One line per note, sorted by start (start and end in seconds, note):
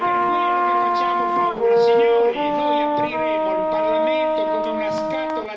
0.00 1.56 F4
1.57 2.34 A#3
2.34 3.11 D4
3.11 5.44 D#4